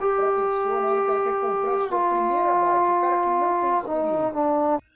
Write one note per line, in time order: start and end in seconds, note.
0.00 1.90 G4
1.90 3.84 F4
3.86 4.33 D#4
4.33 4.79 D4